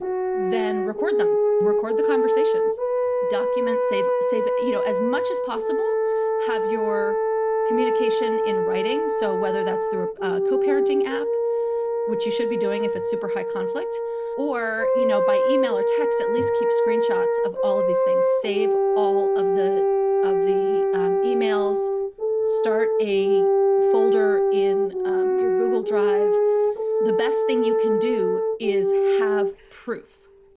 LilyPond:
\new Staff \with { instrumentName = "horn" } { \time 4/4 \tempo 4 = 65 fis'4 gis'4 a'4 b'4~ | b'2 a'2~ | a'2. g'4 | ais'1 |
c''4 ais'2 c''4 | g'1 | a'4 g'2 fis'4 | gis'4 a'2 g'4 | }